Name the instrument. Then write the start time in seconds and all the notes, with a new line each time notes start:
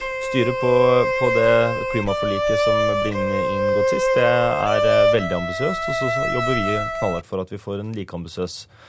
violin
0.00 C5
2.07 D5
3.12 C5
4.66 D5
5.18 E5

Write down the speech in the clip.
styrer på, på det klimaforliket som ble inngått sist. Det er veldig ambisiøst. Og så jobber vi knallhardt for at vi får en like ambisiøs